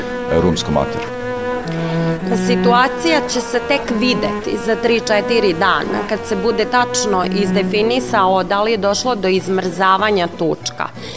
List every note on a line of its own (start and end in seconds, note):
0.00 0.53 B3
0.53 1.07 A#3
1.07 1.63 B3
1.64 2.20 E3
2.20 2.76 F#3
2.76 3.30 B3
3.30 3.86 A#3
3.87 4.42 G#3
4.42 4.97 A#3
4.97 5.51 B3
5.51 5.79 A#3
5.82 6.09 G#3
6.09 6.62 A#3
6.62 7.18 B3
7.22 7.74 F#3
7.74 8.30 B2